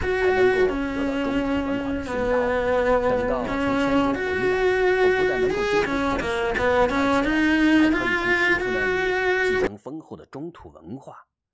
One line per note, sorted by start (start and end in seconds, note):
0.02 0.69 F#4
0.69 2.06 C#4
2.06 3.44 B3
3.47 4.14 C#4
4.14 5.50 F#4
5.50 5.84 G#4
5.85 6.19 C#4
6.20 6.54 A#3
6.57 6.89 B3
6.89 7.24 C#4
7.24 7.92 D#4
7.92 8.60 F4
8.60 9.63 F#4